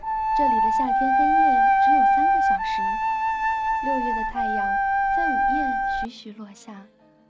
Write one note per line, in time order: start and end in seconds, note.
0.00 0.85 A5
0.85 2.57 G5
2.57 4.31 A5
4.34 6.05 G5